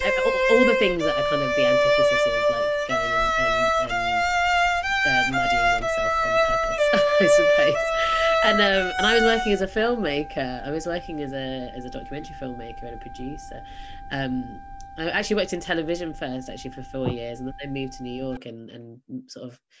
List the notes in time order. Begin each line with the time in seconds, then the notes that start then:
0.00 C5
0.99 D5
2.89 E5
3.89 F5
4.83 G5
5.32 F5
5.81 E5
6.77 D5
7.75 E5
8.71 F#5
9.66 G5